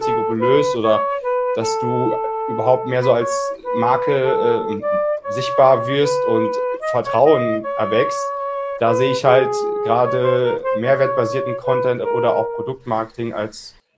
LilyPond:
\new Staff \with { instrumentName = "saxophone" } { \time 4/4 \tempo 4 = 150 a'4 b'4 cis''4 b'4 | a'2.~ a'8 b'8 | cis''4 b'4. a'4. | d''4 cis''2 b'4~ |
b'4 dis''8 cis''8 dis''4 cis''4~ | cis''2 b'4 gis'4~ | gis'4 cis''8 c''8 ais'8 c''8 cis''4~ | cis''4 b'4 ais'2 | }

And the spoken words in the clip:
Zielgruppe löst oder dass du überhaupt mehr so als Marke äh, sichtbar wirst und Vertrauen erwächst, da sehe ich halt gerade mehrwertbasierten Content oder auch Produktmarketing als